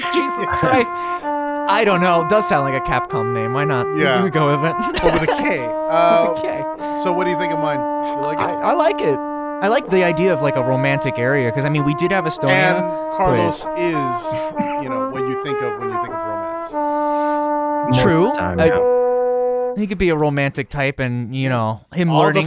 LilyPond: \new Staff \with { instrumentName = "trombone" } { \time 4/4 \tempo 4 = 97 f'2 d'4 f'4~ | f'4 g'2 f'4 | dis'8 d'8 dis'2 d'4~ | d'1 |
dis'2. f'4 | dis'4. d'8 dis'8 f'8 dis'8 d'8 | c'8 g'8 gis'8 g'16 f'16 e'4 d'4~ | d'2 b2 | }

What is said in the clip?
Jesus Christ. I don't know. It does sound like a Capcom name. Why not? Yeah. We, go with it. but with a K. Uh, okay. So what do you think of mine? You like I, it? I like it. I like the idea of like a romantic area because I mean we did have Estonia. and Carlos is, you know, what you think of when you think of romance. Most of True. the time, I- yeah. he could be a romantic type, and you know him All learning.